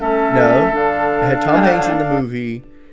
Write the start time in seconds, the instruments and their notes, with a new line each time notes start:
0.00 bassoon A3, clarinet C#4, oboe A4, flute E5
0.72 bassoon D3, clarinet D4, flute F5
1.48 bassoon D4